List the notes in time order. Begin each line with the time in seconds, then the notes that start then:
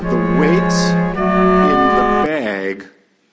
0.00 F3 G#3 G#4 C#5
1.13 F#3 A3 F#4 D5
1.70 G#3 B3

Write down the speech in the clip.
The weights in the bag